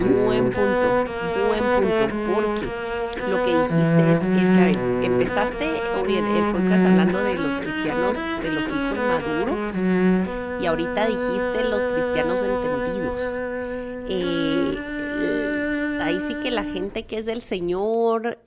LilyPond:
\new Staff \with { instrumentName = "cello" } { \time 4/4 \tempo 4 = 114 b,4 b4 ais4 b8 a8 | gis4 ais4 b4 e4 | fis4 b,4 b8 ais4 gis8~ | gis8 fis4 b8 cis'8 dis'8 b8 e'8 |
dis'8 cis'8 b8 ais8 gis8 fis4 b8~ | b1~ | b2. cis'4 | d'1 | }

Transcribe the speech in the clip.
listos. Buen punto, buen punto, porque lo que dijiste es, es clave. Empezaste hoy el, el podcast hablando de los cristianos, de los hijos maduros, y ahorita dijiste los cristianos entendidos. Eh, ahí sí que la gente que es del Señor